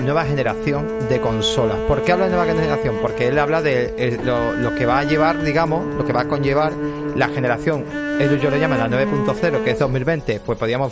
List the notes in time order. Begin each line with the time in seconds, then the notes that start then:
0.00 A3
4.22 D4
5.58 D3
7.90 D4
8.39 C4
8.88 G#3
9.36 A3